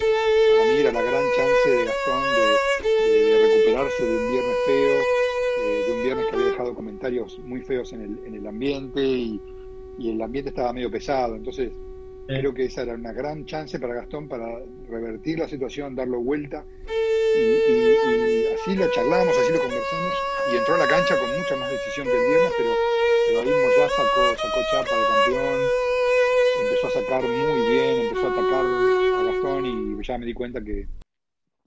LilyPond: \new Staff \with { instrumentName = "violin" } { \time 4/4 \tempo 4 = 64 a'4 b'4 cis''4 a'4 | b'2~ b'8 a'16 g'16 fis'4~ | fis'1~ | fis'1~ |
fis'2 a'2 | b'4 cis''2~ cis''8 b'8 | ais'4 b'8 cis''8 dis''8 cis''8 b'4~ | b'4 ais'4 fis'2 | }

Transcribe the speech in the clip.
para mí era la gran chance de Gastón de, de, recuperarse de un viernes feo, eh, de un viernes que había dejado comentarios muy feos en el, en el ambiente y, el ambiente estaba medio pesado. Entonces, creo que esa era una gran chance para Gastón para revertir la situación, darlo vuelta. Y, y, así lo charlamos, así lo conversamos, y entró a la cancha con mucha más decisión que el viernes, pero, pero ahí ya sacó, sacó chapa de campeón, empezó a sacar muy bien, empezó a atacar a Gastón y ya me di cuenta que,